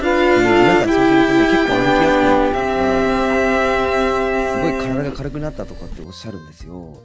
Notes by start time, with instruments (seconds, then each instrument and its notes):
0.00 cello D4, viola F4, saxophone B4, violin F5
0.41 saxophone A4
0.84 cello E4, viola E4, saxophone G4, violin G5
1.68 cello B3, viola D4
2.53 cello C4, viola C4, violin E5